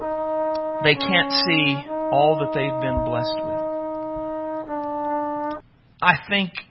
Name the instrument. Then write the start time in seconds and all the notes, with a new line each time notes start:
trombone
0.00 D#4
0.93 C#4
1.85 D#4
4.66 D4